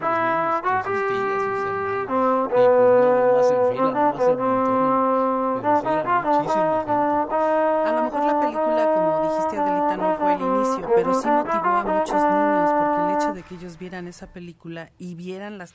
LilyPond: \new Staff \with { instrumentName = "trombone" } { \time 4/4 \tempo 4 = 144 e'4. fis'8 g'2~ | g'4 c'4 b2~ | b4 c'8 d'8 b8 c'4.~ | c'4. d'8 dis'8 f'8 d'8 dis'8~ |
dis'8 d'4 dis'2 d'8~ | d'8 dis'2~ dis'8 d'4 | dis'8 d'8 c'4 ais8 c'8 d'8 e'8 | f'8 dis'8 d'2. | }